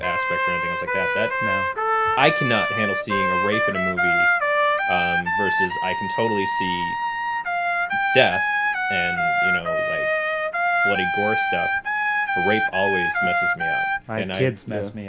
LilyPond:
\new Staff \with { instrumentName = "trumpet" } { \time 4/4 \tempo 4 = 137 c''2 b'4 c''4 | a'4 d''2 c''4 | d''8 e''8 f''4 d''4 g''4 | a''4 ais''2.~ |
ais''4 f''4 g''4 gis''4 | fis''4 f''4 dis''2 | f''4 g''2 gis''4 | g''4 gis''4 f''4 g''4 | }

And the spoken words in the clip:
aspect or anything else like that. That No. I cannot handle seeing a rape in a movie um, versus I can totally see death and you know like bloody gore stuff. But rape always messes me up. I, and kids I- mess yeah. me